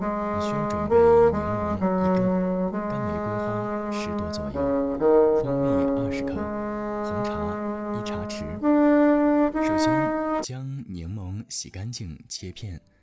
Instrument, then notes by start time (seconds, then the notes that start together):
bassoon
0.00 G#3
0.89 A#3
1.31 G#3
1.80 F#3
2.71 G#3
4.52 C#3
4.98 D#3
5.43 C#3
6.33 G#3
8.60 D4
9.53 D#4